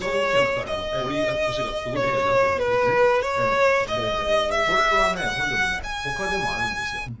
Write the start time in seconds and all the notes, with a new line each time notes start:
0.00 C#5
0.66 D#5
1.95 C#5
2.58 B4
3.22 C#5
3.88 D#5
4.51 E5
5.16 F#5
5.83 G#5